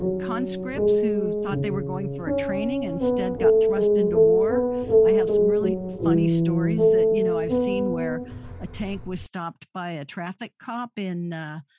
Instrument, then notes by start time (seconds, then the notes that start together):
tuba
0.00 F#3
0.76 G#3
1.50 C#3
2.26 C#4
3.00 B3
3.40 A3
3.75 G#3
4.13 A3
4.49 B3
4.89 A3
5.27 G#3
5.61 F#3
6.02 E3
6.77 A3
7.49 B3